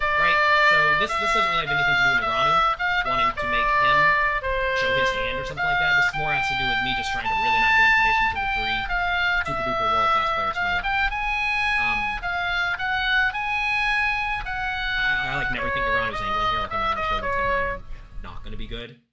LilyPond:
\new Staff \with { instrumentName = "oboe" } { \time 4/4 \tempo 4 = 108 d''2 e''4 f''4 | e''4 f''8 e''8 d''2 | c''2 f''4 g''4~ | g''4 a''2 g''4 |
f''4 e''2 f''8 g''8 | gis''2 f''4 fis''4 | gis''2 fis''2 | cis''4 dis''4 e''8 dis''8 cis''4 | }